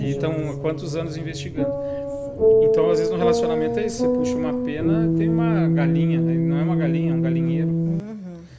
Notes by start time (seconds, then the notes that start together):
0.00 C#3
1.57 C#4
2.39 A3
3.19 A#3
3.98 B3
4.81 E3